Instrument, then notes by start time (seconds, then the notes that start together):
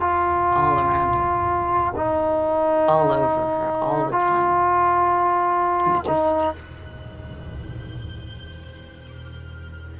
trombone
0.00 F4
1.96 D#4
4.11 F4
6.07 D#4